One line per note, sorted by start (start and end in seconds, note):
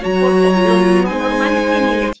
0.00 1.09 F#3
0.00 0.54 F#4
0.00 1.05 C#5
0.00 1.05 A#5
0.55 1.06 F4
1.05 2.13 G#3
1.05 2.12 D#4
1.05 2.13 C5
1.05 2.10 G#5